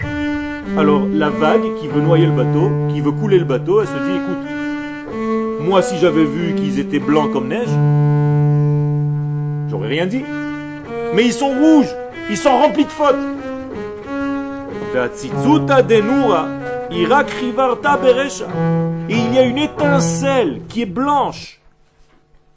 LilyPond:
\new Staff \with { instrumentName = "double bass" } { \time 4/4 \tempo 4 = 94 d'4 g4 a4 d4~ | d2 cis'4 d'4 | a4 b8 a8 g4 a4 | d1 |
d'4 ais4 b4 e'4 | dis'8 cis'8 c'8 gis8 cis'4 gis4 | cis4 cis'4 b8 a8 gis4 | fis4 e4 b,4 e4 | }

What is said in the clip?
Alors la vague qui veut noyer le bateau, qui veut couler le bateau, elle se dit, écoute, moi si j'avais vu qu'ils étaient blancs comme neige, j'aurais rien dit. Mais ils sont rouges, ils sont remplis de fautes. Et il y a une étincelle qui est blanche,